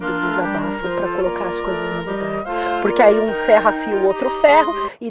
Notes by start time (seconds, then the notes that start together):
0.00 A#3 D4 F4 A#4
0.22 A3
0.42 G3 G4
0.60 A#4
0.80 F3 F4 C5
1.04 A4
1.21 A#3 A#4 D5
1.63 A3
2.03 G3 G4 D#5
2.44 A3 F4 C5 F5
2.85 A#3 A#4 D5
3.25 D#3 D#4 G5
3.67 D#4
3.88 F4
4.07 G4 D#5 A#5
4.45 G#3 G#4 C6
4.71 G4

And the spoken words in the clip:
do desabafo para colocar as coisas no lugar. Porque aí um ferro afia o outro ferro e